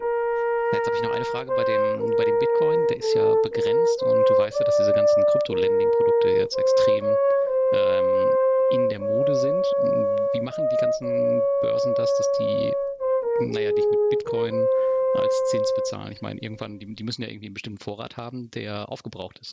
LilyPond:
\new Staff \with { instrumentName = "horn" } { \time 4/4 \tempo 4 = 120 ais'2. c''4 | ais'2 a'4 ais'4 | c''4 d''2 ais'4~ | ais'4 c''4 cis''4 c''4~ |
c''2 cis''2~ | cis''4 dis''4 cis''2~ | cis''2 c''8 ais'8 gis'4~ | gis'8 ais'8 c''2. | }